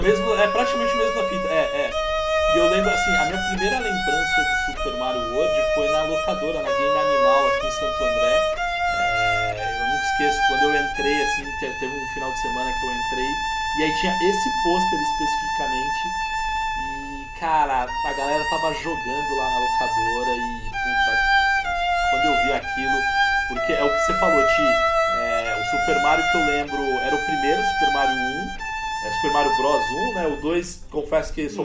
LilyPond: \new Staff \with { instrumentName = "violin" } { \time 4/4 \tempo 4 = 63 cis''2 dis''4 f''8 fis''16 gis''16 | fis''4 dis''2 cis''4 | dis''4 f''4 g''4. gis''8 | a''1~ |
a''2~ a''8. ais''4 a''16~ | a''4.~ a''16 g''4 f''4 g''16~ | g''8. e''2 f''4~ f''16 | g''2 a''2 | }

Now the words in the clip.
mesmo, é praticamente o mesmo da fita, é, é. E eu lembro, assim, a minha primeira lembrança de Super Mario World foi na locadora, na Game Animal, aqui em Santo André. É, eu nunca esqueço quando eu entrei, assim, teve um final de semana que eu entrei e aí tinha esse pôster especificamente. E, cara, a galera tava jogando lá na locadora e, puta, quando eu vi aquilo, porque é o que você falou, Ti, é, o Super Mario que eu lembro era o primeiro, Super Mario 1, é Super Mario Bros 1, né? O 2, confesso que só